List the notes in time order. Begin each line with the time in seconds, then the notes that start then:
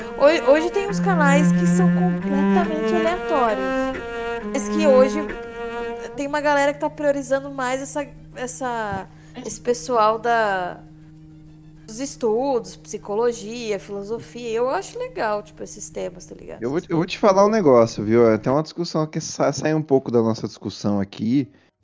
0.00 A#3
0.89 F3
2.21 G3
2.64 A3
3.08 A#3
3.50 C4
3.97 A#3
4.41 G#3
5.31 A#3
6.16 D#3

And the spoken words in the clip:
Hoje, hoje tem uns canais que são completamente aleatórios. Mas que hoje tem uma galera que tá priorizando mais essa, essa, esse pessoal da, dos estudos, psicologia, filosofia. Eu acho legal, tipo, esses temas, tá ligado? Eu vou, eu vou te falar um negócio, viu? É Tem uma discussão que sai, sai um pouco da nossa discussão aqui,